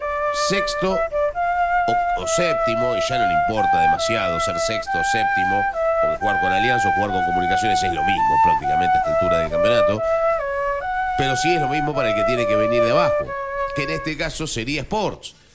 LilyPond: \new Staff \with { instrumentName = "flute" } { \time 4/4 \tempo 4 = 136 d''2 e''8 d''8 f''4~ | f''4 e''2 f''4 | g''4 e''2 g''4~ | g''4 e''4 g''2 |
fis''2 g''8 a''4 fis''8~ | fis''8 e''4 d''4 e''4 cis''8~ | cis''8 fis''2~ fis''8 e''4 | d''2 cis''2 | }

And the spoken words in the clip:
sexto o, o séptimo, y ya no le importa demasiado ser sexto o séptimo, porque jugar con Alianza o jugar con Comunicaciones es lo mismo prácticamente a esta altura del campeonato. Pero sí es lo mismo para el que tiene que venir de abajo, que en este caso sería Sports,